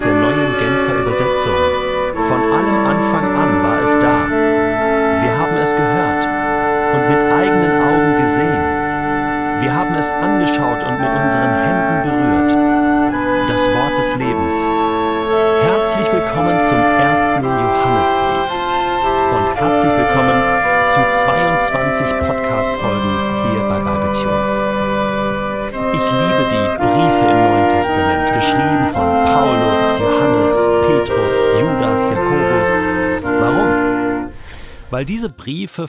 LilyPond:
<<
  \new Staff \with { instrumentName = "flute" } { \time 4/4 \tempo 4 = 56 d''2 cis''4 d''4 | e''4 fis''2.~ | fis''2~ fis''16 g''4 fis''8.~ | fis''16 gis''4 a''4 e''4 f''8.~ |
f''16 g''4 a''4 f''4.~ f''16~ | f''16 e''4 d''2~ d''8. | dis''4 f''4 g''4 f''8 dis''8 | d''4 c''2 ais'4 | }
  \new Staff \with { instrumentName = "oboe" } { \time 4/4 a'4 b'4 a'2~ | a'1~ | a'1~ | a'16 b'4 cis''2 d''8.~ |
d''16 c''2 d''4.~ d''16~ | d''8. c''4. b'4.~ b'16 | c''4 ais'2 c''4~ | c''8 ais'4. a'4 f'4 | }
  \new Staff \with { instrumentName = "clarinet" } { \time 4/4 fis'2 e'4 d'4~ | d'8 cis'8 d'2.~ | d'2~ d'16 a4 d'8.~ | d'4~ d'16 e'4 a'4.~ a'16~ |
a'16 g'4 f'8 g'8 a'4 g'8.~ | g'1~ | g'4 f'4 dis'8 d'8 c'4 | d'8 f'8 g'8 c'8 f'8 dis'8 d'4 | }
  \new Staff \with { instrumentName = "bassoon" } { \time 4/4 d'8 cis'8 b4 a8 g8 fis8 d8 | a4 d2.~ | d4~ d16 d'4 cis'4 d'8.~ | d'16 b4 a2 d'8.~ |
d'16 e'4 f'8 e'8 d'8 c'8 b8.~ | b16 c'4 g2~ g8. | c'4 d'4 dis'4 a4 | ais4 dis4 f4 ais,4 | }
>>